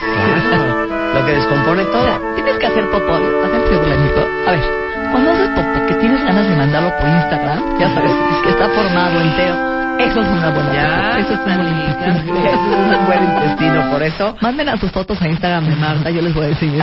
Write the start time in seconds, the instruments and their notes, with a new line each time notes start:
0.00 bassoon A2, clarinet E4, oboe A4, flute C#5
0.43 bassoon A3
0.65 flute D5
0.88 bassoon G#3, oboe B4, flute E5
1.30 bassoon A3, oboe A4, flute C#5
1.74 bassoon G#3, oboe B4, flute D5
2.17 bassoon A3, oboe A4, flute C#5
2.61 bassoon D3, clarinet F#4, flute D5
4.91 bassoon A3, clarinet C#4, flute E5
6.68 bassoon D4, clarinet D4, flute F#5
7.54 bassoon C#4, clarinet E4, flute A5
7.95 bassoon D4, clarinet F4
8.02 oboe D5
8.42 bassoon A#3, flute G5
8.87 bassoon C4, clarinet E4, oboe C5
12.26 bassoon F3, clarinet F4, flute A5
12.68 bassoon G3, oboe B4, flute G5
12.91 oboe A4
13.14 clarinet E4, oboe B4
13.36 clarinet D4
13.56 bassoon C3, clarinet C4, oboe G4, flute E5